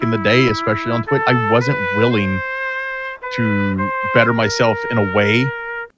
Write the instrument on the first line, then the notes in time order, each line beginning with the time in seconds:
trumpet
0.00 E4
1.06 A4
1.60 B4
2.10 C5
3.21 B4
3.78 C5
4.28 A#4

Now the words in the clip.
in the day especially on twitter i wasn't willing to better myself in a way